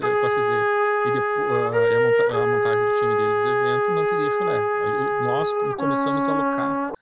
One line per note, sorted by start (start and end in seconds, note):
0.02 1.73 G#4
1.73 2.30 A#4
2.32 5.78 G#4
5.78 6.93 C#4